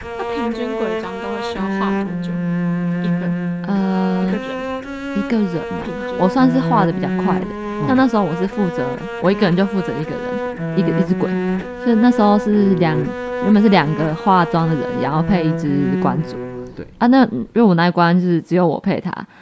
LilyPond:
\new Staff \with { instrumentName = "cello" } { \time 4/4 \tempo 4 = 115 ais4 a4 ais4 g4 | f2.~ f16 ais8.~ | ais16 c'4 cis'4 ais4 b8.~ | b16 e4 fis4 gis4 ais8.~ |
ais16 b4 ais8 gis8 ais4 b8.~ | b16 e4 fis4 b4.~ b16 | b,4 b4 ais8 gis8 ais4 | b4 e4 fis4 b,4 | }